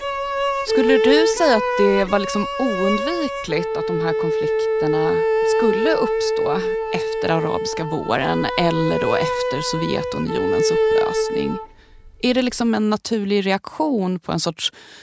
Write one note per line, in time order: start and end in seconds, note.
0.00 0.67 C#5
0.67 1.36 A4
1.36 2.05 B4
2.08 3.47 C#5
3.48 8.18 A4
8.19 10.26 B4
10.26 11.65 A4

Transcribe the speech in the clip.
Skulle du säga att det var liksom oundvikligt att de här konflikterna skulle uppstå efter arabiska våren eller då efter Sovjetunionens upplösning? Är det liksom en naturlig reaktion på en sorts